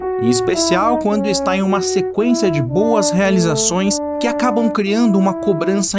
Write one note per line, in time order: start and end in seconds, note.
0.00 0.53 F#4
0.53 0.79 E4
0.79 1.06 D#4
1.09 1.61 C#4
1.61 2.14 F#4
2.17 2.68 E4
2.68 3.21 D4
3.21 3.74 A3
3.74 4.81 D4
4.85 5.88 E4